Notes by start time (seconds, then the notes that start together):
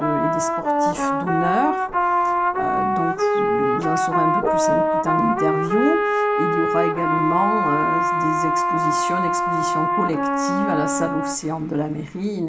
0.00 E4
0.63 D4
0.96 C#4
1.26 F#4
1.93 F4
2.55 F#4
3.18 G#4
3.82 F#4
4.11 F4
4.45 D#4
5.06 F4
5.37 G4
5.69 G#4
6.96 F4
10.12 C#4